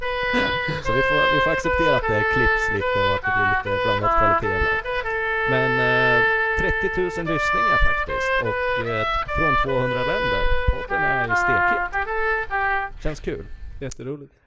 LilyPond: \new Staff \with { instrumentName = "oboe" } { \time 4/4 \tempo 4 = 149 b'2 c''2 | b'4 a'2 b'4 | fis'4 b'4 e'4 a'4 | b'8 a'2.~ a'8~ |
a'2 d''2 | c''4 b'4 e''4 d''4 | b'2. g'4 | f'4. g'8 a'4 g'4 | }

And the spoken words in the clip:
Så vi får, vi får acceptera att det klipps lite och att det blir lite blandad kvalitet ibland. Men eh, 30 000 lyssningar faktiskt och eh, från 200 länder. Podden är ju stekhet. Känns kul. Jätteroligt.